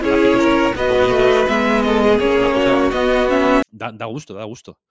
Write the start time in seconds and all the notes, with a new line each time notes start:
0.00 C#4 E4 G#4 C#5
0.38 A#4
0.75 B3 F#4 B4 D#5
1.09 A3
1.47 G#3 B3 E5
1.81 A4 D#5
2.03 G#4
2.19 A#3 C#4 C#5
2.56 F#4
2.91 B3 D#5
3.29 C#4 E5